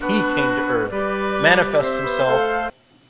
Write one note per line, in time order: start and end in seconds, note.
0.00 0.90 B3
0.00 0.89 D4
0.00 0.89 F#4
0.00 0.89 B4
0.89 1.79 G3
0.89 2.25 G4
0.89 1.81 B4
0.89 1.78 D5
1.78 2.02 C4
1.78 2.70 C5
1.78 2.23 E5
2.02 2.25 B3
2.25 2.70 A3
2.25 2.70 A4
2.25 2.70 F5